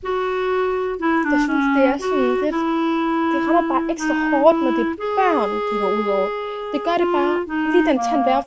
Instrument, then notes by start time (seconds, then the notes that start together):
clarinet
0.02 F#4
0.99 E4
1.24 D4
1.46 C#4
1.98 F#4
2.48 E4
3.96 D#4
4.45 E4
4.97 G#4
6.96 F4
7.46 D#4
7.93 A#3